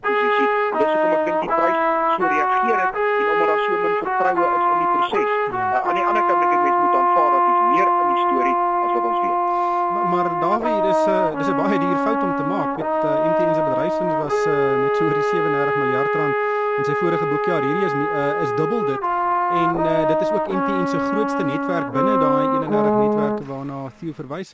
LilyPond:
\new Staff \with { instrumentName = "trombone" } { \time 4/4 \tempo 4 = 82 gis'4 dis'4 e'4 fis'4 | gis'4. fis'8 f'4 gis'8 fis'8 | f'1~ | f'2~ f'8 dis'4 cis'8~ |
cis'4. dis'2 gis'8~ | gis'1~ | gis'2 f'4 dis'4 | cis'2 c'4 gis4 | }